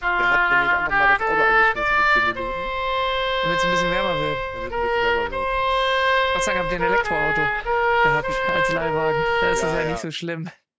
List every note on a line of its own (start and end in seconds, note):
0.01 0.89 F4
0.89 1.18 G4
1.19 1.75 A4
1.75 2.34 D5
2.35 4.70 C5
4.70 5.29 A#4
5.31 6.78 C5
6.78 7.04 A#4
7.04 7.63 G#4
7.65 8.22 A#4
8.22 8.80 C5
8.80 9.98 A#4